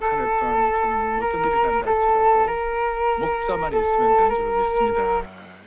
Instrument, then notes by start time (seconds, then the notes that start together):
flute
0.00 A4
1.21 A#4
1.85 A4
2.47 A#4
3.71 A4
4.29 A#4